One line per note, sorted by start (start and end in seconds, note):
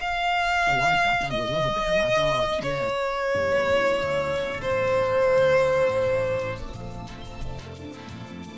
0.00 1.29 F5
1.29 2.61 D#5
2.63 4.60 C#5
4.61 6.59 C5